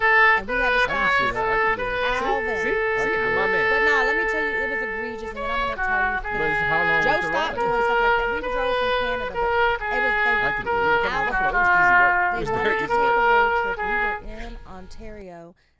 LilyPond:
\new Staff \with { instrumentName = "oboe" } { \time 4/4 \tempo 4 = 135 a'4 b'4 cis''4 a'4 | b'4 a'2.~ | a'1 | cis''4 fis'4 gis'2~ |
gis'4 ais'2 b'4~ | b'4 ais'4 gis'2 | ais'4 gis'8 fis'8 f'2 | a'4 ais'2 gis'4 | }